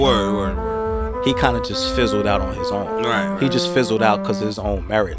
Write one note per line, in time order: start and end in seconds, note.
0.03 0.55 G3
0.55 1.11 A3
1.11 1.68 B3
1.71 2.55 C4
2.55 2.84 B3
2.84 3.11 A3
3.11 3.39 G3
3.39 3.95 F3
3.95 4.52 G3